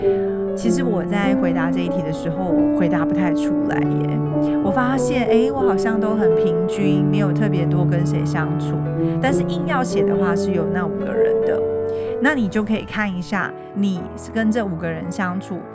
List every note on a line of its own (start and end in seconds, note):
0.00 0.62 G3
0.63 1.22 F3
1.22 1.84 C4
1.86 2.47 C#4
2.47 3.70 D4
3.70 4.32 D3
4.32 4.63 D4
4.64 4.95 C#4
4.96 5.24 B3
5.24 5.55 A3
5.59 6.18 G3
6.18 6.79 A3
6.79 8.95 D3
8.96 9.26 E3
9.29 9.90 F3
9.90 11.12 G3
11.12 12.36 A3